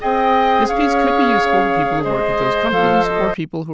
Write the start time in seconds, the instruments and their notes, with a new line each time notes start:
0.00 bassoon C4, clarinet G#4, oboe D#5, flute G5
0.67 bassoon C#4, oboe C#5, flute F5
1.37 bassoon C#3
2.03 bassoon G#3, oboe C5, flute D#5
2.70 bassoon F3, clarinet A4, flute F5
3.03 flute D#5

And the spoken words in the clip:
This piece could be useful to people who work at those companies or people who